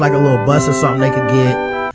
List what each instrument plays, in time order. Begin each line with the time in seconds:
0.00 tuba G3, trombone D4, horn G4, trumpet B4
0.48 tuba C4, trombone C4, trumpet E5
0.97 trombone D4, trumpet D5
1.45 tuba B3, trumpet G5
1.71 trombone E4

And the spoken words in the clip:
like a little bus or something they could get.